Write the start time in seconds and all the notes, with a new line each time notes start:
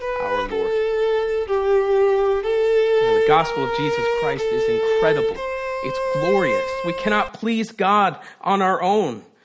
0.00 B4
0.50 A4
1.46 G4
2.43 A4
3.39 A#4
4.37 A4
5.35 C5